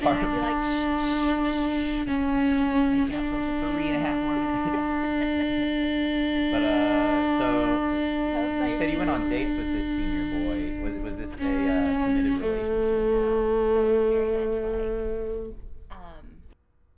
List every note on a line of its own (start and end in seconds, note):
0.00 2.06 D4
2.06 3.09 C#4
3.10 11.37 D4
11.38 12.41 C#4
12.41 15.51 A3